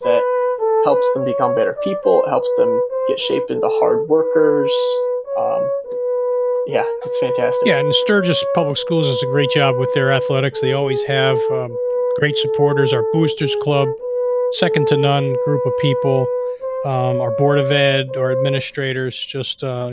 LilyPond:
\new Staff \with { instrumentName = "horn" } { \time 4/4 \tempo 4 = 103 b'4 a'8 b'8 cis''4 d''8 c''8 | b'4 c''8 b'8 a'4 b'4~ | b'4 cis''4 b'4. ais'8 | b'2 cis''4 b'4~ |
b'2 a'8 gis'8 a'4 | b'4 a'2 gis'8 a'8 | b'4 a'4 b'2~ | b'8 c''8 cis''2 c''4 | }